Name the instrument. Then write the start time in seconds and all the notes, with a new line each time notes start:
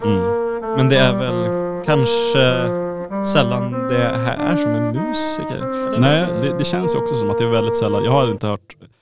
bassoon
0.00 A#3
0.60 A3
0.93 G3
1.25 F3
1.85 A#3
2.46 F3
3.09 G3
3.70 C4
4.36 D4
4.93 D#4
5.58 C4
6.19 F3
6.80 A#3